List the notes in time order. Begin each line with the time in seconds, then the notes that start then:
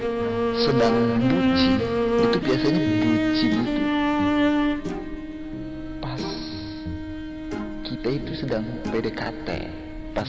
0.00 A#3
1.19 C4
1.79 A#3
2.42 D#4
3.65 D4
4.79 D#4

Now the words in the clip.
sedang bucin itu biasanya bucin itu pas kita itu sedang PDKT pas